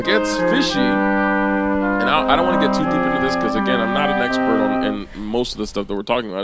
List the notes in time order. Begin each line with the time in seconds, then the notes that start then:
0.00 G#3 D#4 C5
0.36 F3 G#4
0.69 G3 D4 G4 B4
1.80 F4
2.12 G#3 C4 D#4 C5
2.48 G3
2.81 F3 G#4 D5
3.54 G3 G4
3.93 B3
4.26 C3 C4 D#5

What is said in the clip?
it gets fishy. And I, I don't want to get too deep into this because again, I'm not an expert on and most of the stuff that we're talking about.